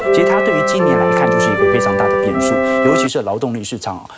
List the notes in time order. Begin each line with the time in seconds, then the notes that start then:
0.00 G3 G4 C5 E5
0.78 F3 A4 D5
1.56 G3 G4 B4
2.33 C4 C5 E5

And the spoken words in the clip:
其实它对于今年来看就是一个非常大的变数，尤其是劳动力市场。